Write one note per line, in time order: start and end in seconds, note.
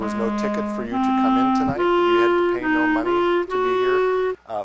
0.00 0.87 G#3
0.90 1.75 C4
1.75 2.59 F4
2.59 3.02 D#4
3.02 3.45 F4
3.47 4.34 F#4